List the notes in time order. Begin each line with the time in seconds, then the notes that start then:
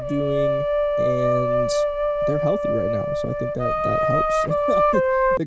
0.00 D5
3.57 D#5
4.48 D5
4.93 C5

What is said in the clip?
doing, and they're healthy right now. So I think that that helps. The